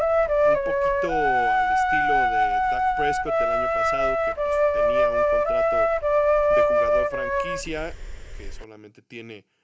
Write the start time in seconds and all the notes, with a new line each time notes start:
0.00 E5
0.28 D5
0.54 C#5
1.08 F#5
3.25 E5
4.36 D5
5.45 E5
6.01 D5
7.10 C#5